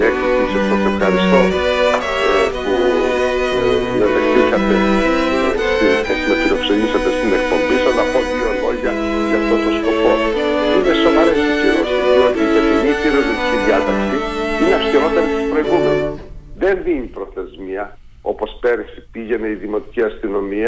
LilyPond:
<<
  \new Staff \with { instrumentName = "violin" } { \time 4/4 \tempo 4 = 119 b'2 cis''4 d''4 | e''4 dis''2. | b'4 e''2 fis''4 | g''4 fis''2.~ |
fis''4. e''2 cis''8~ | cis''8 d''4 e''4 fis''4 d''8~ | d''8 e''4 fis''2 e''8~ | e''2. d''4 | }
  \new Staff \with { instrumentName = "violin" } { \time 4/4 fis'4 b'4 ais'4 b'4 | cis''4 b'2. | fis'4 b'4. g'8 c''4 | b'1~ |
b'2.~ b'8 a'8~ | a'4 gis'8 a'2 b'8~ | b'8 a'2 b'4. | a'1 | }
  \new Staff \with { instrumentName = "viola" } { \time 4/4 d'2 fis'2 | g'4 fis'2. | dis'4 e'2 a'4 | dis'8 e'8 dis'2.~ |
dis'4. e'2~ e'8~ | e'8 d'4 e'4 d'8 e'8 fis'8~ | fis'8 e'4 d'2~ d'8~ | d'4 cis'2 fis'4 | }
  \new Staff \with { instrumentName = "cello" } { \time 4/4 b4 g4 fis4 b4 | ais4 b2 b,4 | a4 g4 c'4 b8 a8 | b1~ |
b4. gis2 a8~ | a8 b4 cis'4 d'4 b8~ | b8 cis'4 d'8 cis'8 b8 a8 g8 | a2. d4 | }
>>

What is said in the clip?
έκκληση και σας ευχαριστώ ε, που ε, με δεχτήκατε ε, στην, με φιλοξενήσατε στην εκπομπή σας να πω δύο λόγια για αυτό το σκοπό είναι σοβαρές οι κυρώσεις, διότι η φετινή πυροδοτική διάταξη είναι αυστηρότερη της προηγούμενης. Δεν δίνει προθεσμία, όπως πέρυσι πήγαινε η Δημοτική